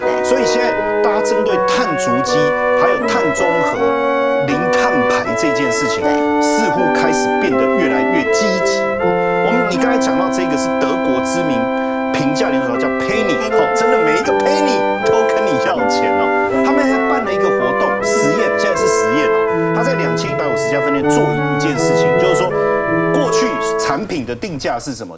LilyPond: <<
  \new Staff \with { instrumentName = "trumpet" } { \time 4/4 \tempo 4 = 80 b'2 cis''4 d''4 | e''4 fis''4 d''4 e''4 | fis''4 g''4 e''2 | f''4 g''2.~ |
g''4 e''4 f''4 g''4~ | g''4 f''4 e''4 d''4 | e''8 d''8 c''4 b'4 e''4 | fis''4 e''4 d''4 cis''4 | }
  \new Staff \with { instrumentName = "horn" } { \time 4/4 fis'4 gis'8 b'4 cis''8 b'4 | ais'8 b'8 cis''4 b'4 a'4~ | a'4 g'2 c''4~ | c''1~ |
c''2. b'4 | c''4 g'4. a'8 b'4~ | b'4. a'4 gis'8 a'4~ | a'4 gis'8 a'8 b'8 gis'8 a'4 | }
  \new Staff \with { instrumentName = "trombone" } { \time 4/4 dis'2 fis'2 | e'8 d'8 cis'4 fis'4 e'4 | d'2 c'8 d'8 e'4 | a'4 e'2.~ |
e'4 g'4 a'4 d'4 | e'4 d'4 e'8 fis'8 g'8 f'8 | e'1 | d'8 cis'8 b4 e'2 | }
  \new Staff \with { instrumentName = "tuba" } { \time 4/4 b8 ais8 gis4 fis4 b4 | cis'4 ais4 b4 cis'4 | d'4 b4 c'4 a8 g8 | f4 c'2.~ |
c'4. b8 a4 g4 | a4 b4 c'4 g4 | gis4 a4 e4 cis4 | d4 e8 fis8 gis8 e8 a4 | }
>>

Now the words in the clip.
对，所以现在。大家针对碳足迹、还有碳中和、零碳排这件事情，似乎开始变得越来越积极。哦，我们你刚才讲到这个是德国知名 评价连锁叫 Penny，哦，真的每一个 Penny 都跟你要钱哦。他们还办了一个活动实验，现在是实验哦。他在两千一百五十家分店做一一件事情，就是说过去产品的定价是什么？